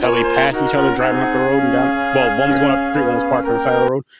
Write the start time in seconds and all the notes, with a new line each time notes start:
0.00 A#3 F4 C#5 G#5
0.22 C5
0.49 D#4 F#4 A#4 F#5
0.74 C#4 F4
0.95 C4 D#4 G#4
1.46 C#4 F5
1.93 C#3
2.43 C#4
2.93 B3
3.43 A#3 A#4 G5